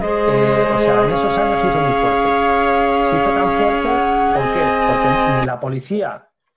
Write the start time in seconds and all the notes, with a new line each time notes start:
0.00 G#3 G#4 C5 D#5
1.10 C#4 C#5 F5
3.83 F#5
4.35 C4 D#5 G#5